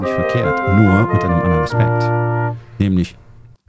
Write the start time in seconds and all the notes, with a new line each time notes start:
0.00 C4 G4 C5 D#5
0.21 A#3
0.41 A3 C4 F5
0.61 G3
0.85 F3 F4 A#4
1.07 A4 D#5
1.27 A#3 A#4 D5
1.69 A#2 D4 F4 A#4